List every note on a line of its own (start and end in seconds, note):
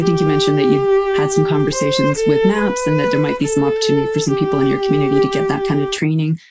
0.00 1.71 G4
1.71 2.14 C5
2.15 2.54 A4
2.54 3.40 B4
3.43 4.27 A4
4.27 5.98 G4